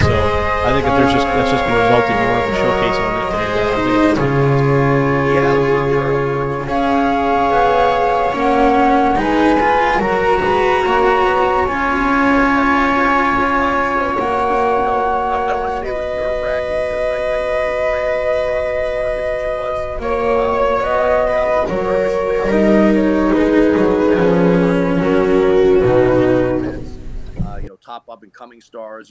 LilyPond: <<
  \new Staff \with { instrumentName = "flute" } { \time 4/4 \tempo 4 = 72 dis''4 f''2 dis''4~ | dis''4 cis''2. | f''2 fis''4 gis''4 | ais''2 gis''2~ |
gis''4 fis''2 dis''4~ | dis''1 | cis''4 dis''4 cis''4 dis''8 cis''8 | b'2 ais'4 b'4 | }
  \new Staff \with { instrumentName = "viola" } { \time 4/4 c''4 cis''2. | c''4 gis'2. | cis''2. b'4 | ais'8 b'8 cis''2.~ |
cis''2. b'4~ | b'1 | cis''4. b'8 ais'2 | gis'2 fis'2 | }
  \new Staff \with { instrumentName = "cello" } { \time 4/4 gis'2 ais'2 | gis'8 dis'8 f'2. | gis'2 cis'4 dis'8 f'8 | fis'2 f'2~ |
f'4 fis'2.~ | fis'1~ | fis'2. dis'4~ | dis'4 cis'2 dis'4 | }
  \new Staff \with { instrumentName = "double bass" } { \time 4/4 gis4 cis'8 c'8 ais8 gis8 fis4 | gis4 cis2. | cis'4 b4 ais4 gis4 | fis8 gis8 ais8 b8 cis'2~ |
cis'4 ais2 b4~ | b1 | ais4 b4 fis4 g4 | gis8 fis8 f4 fis4 b,4 | }
>>